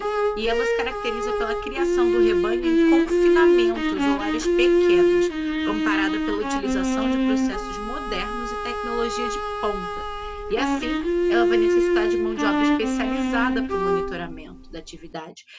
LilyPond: \new Staff \with { instrumentName = "viola" } { \time 4/4 \tempo 4 = 136 gis'4 ais'4 gis'2 | f'2 e'4 f'4~ | f'8 dis'8 cis'8 dis'8 f'2 | dis'2~ dis'8 cis'8 c'4~ |
c'4 gis'2.~ | gis'1 | cis'8 dis'8 f'2. | d'4 c'2 g'4 | }